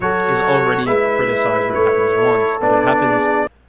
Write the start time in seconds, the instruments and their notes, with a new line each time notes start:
0.00 tuba F#3, trombone F#4, horn A4, trumpet C#5
0.84 tuba G#3, trombone E4, horn B4, trumpet E5
1.73 tuba A3, trumpet C#5
2.16 horn A4
2.60 tuba B3, trombone D4, trumpet D5
3.04 horn G#4